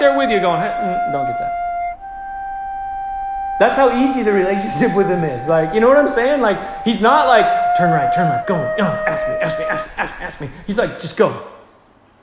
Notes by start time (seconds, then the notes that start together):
0.00 F5
1.94 G5
7.03 F5
8.42 D#5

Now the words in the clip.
there with you going, hey, mm, don't get that. That's how easy the relationship with him is. Like, you know what I'm saying? Like, he's not like, turn right, turn left, go, know, ask me, ask me, ask me, ask me, ask me. He's like, just go.